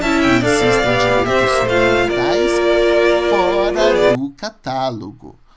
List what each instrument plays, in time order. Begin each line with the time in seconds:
0.00 cello C#4, viola E4, violin E5 A5
0.22 violin G5
0.40 cello D4, viola A4, violin D5 F5
0.64 cello C4
0.84 cello B3, viola G4
1.25 cello C4, violin C5 E5
1.47 cello A#3
1.65 cello A3, viola F4, violin F5
2.07 cello A#3, violin A#4 D5
3.74 cello B3, violin G#4 C5
3.95 violin D5